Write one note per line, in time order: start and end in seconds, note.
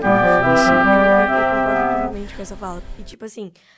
0.00 0.21 G3
0.00 0.42 B3
0.00 2.12 G4
0.00 0.42 D5
0.21 0.42 F3
0.42 0.64 E3
0.42 1.07 C4
0.42 0.84 E5
0.64 0.83 F3
0.83 1.26 G3
0.83 1.27 D5
1.07 1.26 B3
1.26 2.14 C3
1.26 1.69 C4
1.26 2.12 E5
1.70 2.12 B3